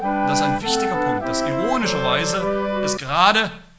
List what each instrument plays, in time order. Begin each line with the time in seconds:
0.00 bassoon G3, clarinet D4, oboe B4, flute G5
0.60 bassoon A3, clarinet C4, oboe A4, flute F#5
0.90 bassoon B3, clarinet D4
1.20 bassoon C4, clarinet E4, oboe G4, flute E5
1.50 oboe C5
1.80 bassoon F#3, clarinet A4, flute D5
2.38 bassoon G3, clarinet G4, oboe B4
2.71 clarinet F#4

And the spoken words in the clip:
und das ist ein wichtiger Punkt, dass ironischerweise es gerade